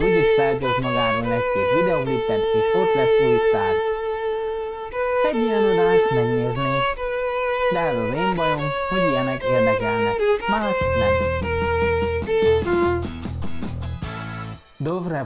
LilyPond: \new Staff \with { instrumentName = "violin" } { \time 4/4 \tempo 4 = 147 a'4. b'8 cis''4 b'4~ | b'4 a'2.~ | a'1 | b'4 a'2. |
cis''4 b'2. | ais'8 b'8 cis''2 c''4 | ais'4 gis'8 ais'8 c''2 | ais'2 a'4 f'4 | }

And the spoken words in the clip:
úgyis feltölt magáról egy-két videoklipet, és ott lesz új sztár. Egy ilyen adást megnéznék. De ez az én bajom, hogy ilyenek érdekelnek. Más nem. Dobrev